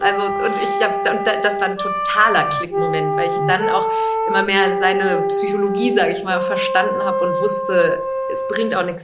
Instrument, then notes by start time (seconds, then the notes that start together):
saxophone
0.00 G4
1.76 D5
2.69 G4
3.57 A4
4.51 G4
6.28 C5